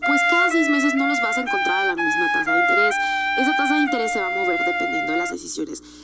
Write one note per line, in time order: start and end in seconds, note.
0.02 0.50 F5
0.50 0.96 E5
0.96 1.45 F5
1.45 1.94 G5
1.96 2.45 G#5
2.46 2.90 F5
2.90 3.86 G5
3.86 5.33 F5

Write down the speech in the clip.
pues cada seis meses no los vas a encontrar a la misma tasa de interés. Esa tasa de interés se va a mover dependiendo de las decisiones